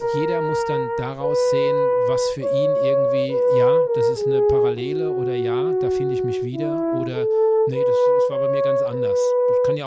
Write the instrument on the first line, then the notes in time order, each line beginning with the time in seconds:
horn
0.00 A#4
1.20 B4
2.40 C#5
3.28 B4
3.87 A#4
4.14 G#4
4.76 F#4
6.52 E4
7.13 A4
7.71 B4
8.30 C#5
8.90 B4